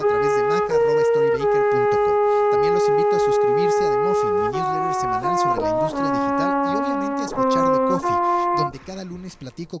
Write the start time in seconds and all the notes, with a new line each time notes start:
0.00 G#4
0.69 A#4
1.39 G#4
4.53 F#4
5.22 F4
5.60 D#4
5.91 C#4
7.35 C4
8.02 F4